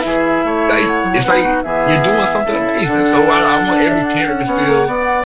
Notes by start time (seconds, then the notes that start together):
0.00 E3 E4 G#4 E5
0.43 A3 C#5
0.86 F#5
1.03 F#3
1.23 B3 D#4 B4
1.42 F#4
1.62 E3 B3 G#4 E5
2.45 C#3 E4 A4
2.83 D3 D4 F#5
3.63 D4
3.84 E5
4.03 F#5
4.26 C#4
4.44 B3 C#4 C#5
4.67 A#3
4.86 B3 D5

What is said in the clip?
like it's like you're doing something amazing. So I, I want every parent to feel,